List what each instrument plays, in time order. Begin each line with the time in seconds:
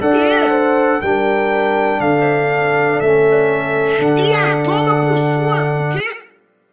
0.00 tuba D4, trombone A4, horn D5, trumpet F#5
0.49 horn C5
1.01 tuba G3, trombone D4, horn A#4, trumpet G5
2.00 tuba D3, horn A4, trumpet F5
3.00 tuba A3, trombone C#4, trumpet E5
3.98 tuba D3, trombone D4, trumpet F#5